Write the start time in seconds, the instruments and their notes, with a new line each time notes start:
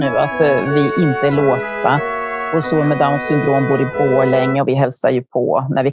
0.00 tuba C#4, trombone E4, trumpet C#5 G#5
0.31 tuba B3
0.66 tuba A3, trombone F#4, trumpet F#5
1.28 tuba G#3, trombone C#4, trumpet B4 E5
1.61 trombone G#4
1.94 tuba A#3, trombone F#4, trumpet C#5
2.61 tuba B3, trumpet B4 D#5
3.23 tuba A3
3.92 tuba G#3, trombone B3, trumpet E5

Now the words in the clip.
nu, att eh, vi inte är låsta vår son med Downs syndrom bor i Borlänge och vi hälsar ju på när vi